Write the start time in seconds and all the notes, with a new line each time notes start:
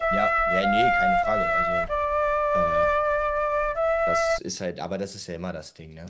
0.00 E5
0.61 F5
1.24 E5
1.88 D5
3.75 E5